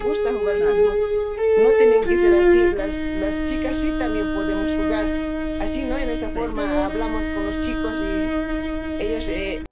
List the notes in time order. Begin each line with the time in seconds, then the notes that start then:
0.00 G#4
1.38 A4
2.05 F4
2.77 D#4
6.55 D4
6.88 D#4